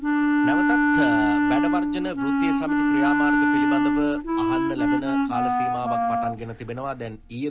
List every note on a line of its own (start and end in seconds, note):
0.00 2.11 D4
2.12 2.64 C#4
2.64 4.22 D4
4.23 4.74 E4
4.74 5.00 D4
5.00 5.27 C#4
5.27 5.79 B3
5.81 6.34 A#3